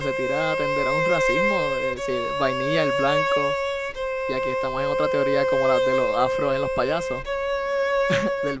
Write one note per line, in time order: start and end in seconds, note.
0.00 1.96 C5
1.96 3.94 C#5
3.94 7.24 C5
7.25 8.57 C#5